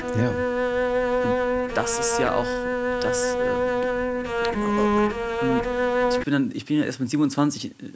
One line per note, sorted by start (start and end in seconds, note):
0.00 1.69 B3
1.69 2.26 A#3
2.27 4.25 B3
4.25 4.53 A#3
4.54 5.10 G#3
5.10 5.64 A#3
5.64 6.20 B3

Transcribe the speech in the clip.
Ja. Und das ist ja auch das. Ähm, äh, äh, ich bin dann, ich bin ja erst mit 27,